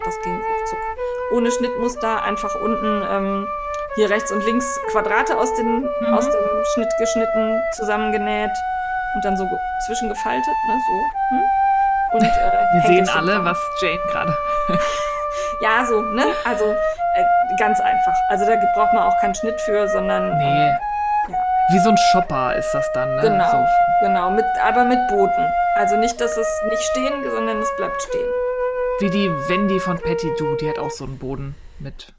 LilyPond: \new Staff \with { instrumentName = "flute" } { \time 4/4 \tempo 4 = 62 a'4 b'4 d''2 | cis''4 a'4 d''4 e''4 | fis''2~ fis''8 a''4 g''8~ | g''8 f''4 d''2~ d''8~ |
d''4 dis''8 f''8 fis''4 f''4 | dis''4 f''8 gis''8 fis''8 f''8 dis''4 | f''4 fis''4 f''4 dis''4 | cis''4 b'4 cis''4 ais'4 | }